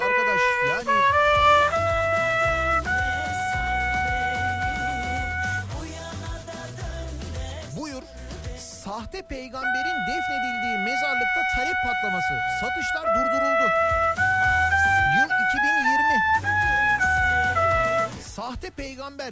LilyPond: \new Staff \with { instrumentName = "trumpet" } { \time 4/4 \tempo 4 = 106 b'4. cis''8 d''4 e''4~ | e''4 fis''2.~ | fis''2 e''2~ | e''1~ |
e''4 fis''2.~ | fis''2. e''4~ | e''4 fis''4 g''4 fis''8 gis''8 | a''4 gis''4 fis''4 e''4 | }